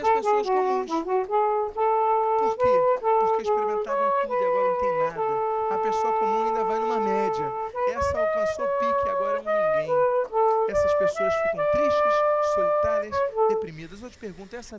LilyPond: \new Staff \with { instrumentName = "saxophone" } { \time 4/4 \tempo 4 = 140 a'8 gis'8 fis'4 e'8 fis'8 gis'4 | a'2 b'4 a'4 | gis'4 cis''4 b'2 | a'1~ |
a'2 b'8 cis''8 dis''4 | cis''2 dis''4 b'4 | a'4 d''4 e''4 d''4~ | d''2~ d''8 cis''8 a'4 | }